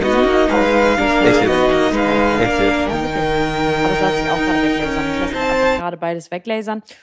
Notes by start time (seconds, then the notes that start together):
0.00 B3 D#4 F#4 D#5
0.24 A#3
0.49 G#3 B4 F5
0.97 A#3 D4 A#4
1.22 G#4
1.44 B3 D#4 F#4 D#5
1.70 A#3
1.91 G#3 B4 F5
2.42 A#3 D4 A#4
2.88 D#3 D#4 G5
4.35 D#4
4.83 C#4
5.32 C4 C5 A5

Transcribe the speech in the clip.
Harmonie, Ausgeglichenheit Echt und jetzt? Unendlichkeit, ja. Echt jetzt? Ja, wirklich. Aber das lasse ich auch gerade weglasern. Ich lasse gerade beides weglasern.